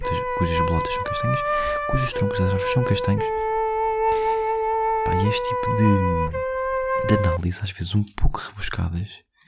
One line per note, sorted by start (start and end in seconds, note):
0.01 1.04 B4
1.04 2.09 D5
2.11 3.17 B4
3.17 5.23 A4
5.23 6.29 B4
6.32 7.37 C5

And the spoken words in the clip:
cujas bolotas são castanhas, cujos troncos das árvores são castanhos. Pá, e este tipo de, de análise, às vezes um pouco rebuscadas,